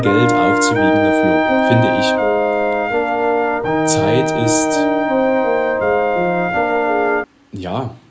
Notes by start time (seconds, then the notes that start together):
0.00 D4 F4 A#4 F5
0.72 D#4 G5
1.48 C4 C5
2.17 G#3 F5
2.90 A#3 D4 A#4
3.63 D#3 D#4 G5
4.37 D#4
4.72 D4
5.07 C4 C5
5.43 A#3
5.80 G#3 F5
6.15 F3
6.52 A#3 D4 A#4
6.86 G#4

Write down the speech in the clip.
Geld aufzuwiegen dafür, finde ich. Zeit ist, ja,